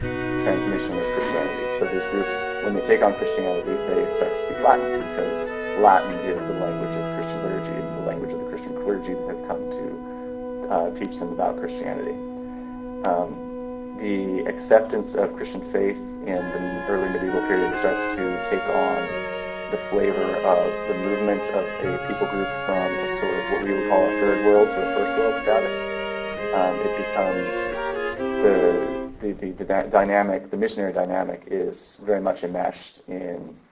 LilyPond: <<
  \new Staff \with { instrumentName = "clarinet" } { \time 4/4 \tempo 4 = 66 b'4 dis''4 fis''4 dis''4 | e''2 dis''4 e''4~ | e''4 fis''2.~ | fis''1~ |
fis''2 gis''4 fis''4 | f''4 dis''2. | f''4 ais''4 gis''4 f''4 | dis''2 cis''4 c''4 | }
  \new Staff \with { instrumentName = "violin" } { \time 4/4 fis'4 b'4 cis''4 b'4~ | b'1~ | b'1~ | b'1~ |
b'2. ais'8 c''8 | cis''2 c''2 | cis''2 c''4 cis''4~ | cis''4 c''4. ais'16 gis'16 g'4 | }
  \new Staff \with { instrumentName = "cello" } { \time 4/4 dis'4 fis'2. | gis'4 fis'8 gis'8 a'8 b'16 a'16 gis'4~ | gis'4 dis'2.~ | dis'1~ |
dis'2 f'4 fis'8 gis'8 | ais'2 gis'2~ | gis'4 fis'8 f'8 dis'4 cis'4 | ais'4 gis'4 f'8 g'16 f'16 e'4 | }
  \new Staff \with { instrumentName = "tuba" } { \time 4/4 b,4 b4 ais4 b8 a8 | gis8 a8 b2 e4~ | e4 b2.~ | b1~ |
b2 cis'4 dis'4 | ais8 gis8 fis4 gis2 | cis4 fis4 gis4 ais4 | g4 gis4 ais4 c'4 | }
>>